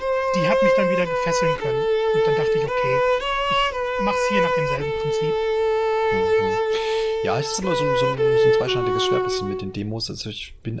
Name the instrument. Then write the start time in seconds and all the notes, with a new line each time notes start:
violin
0.00 C5
1.05 B4
1.60 A4
2.67 B4
3.20 C#5
3.72 B4
4.80 A4
7.63 B4
8.17 A4
8.66 F#4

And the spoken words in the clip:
die hat mich dann wieder gefesseln können. Und dann dachte ich, okay, ich mach's hier nach demselben Prinzip. Mhm. Ja, es ist immer so ein, so, ein, so ein zweischneidiges Schwert bisschen mit den Demos. Also ich bin